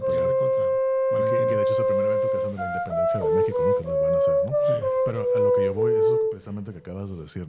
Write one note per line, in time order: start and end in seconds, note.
0.00 2.55 C5
2.56 2.88 F5
2.89 3.21 E5
3.21 3.50 A4
3.50 3.82 B4
3.84 4.48 C#5
4.50 4.81 D5
4.81 5.13 C5
5.13 5.75 B4
5.75 6.39 A4